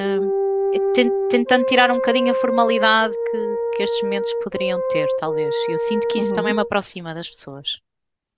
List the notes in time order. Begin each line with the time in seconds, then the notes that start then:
0.00 G4
1.45 C5
2.99 A#4
4.51 C5
5.23 A#4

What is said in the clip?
Ten- tentando tirar um bocadinho a formalidade que, que estes momentos poderiam ter, talvez. Eu sinto que isso também Uhum. me aproxima das pessoas,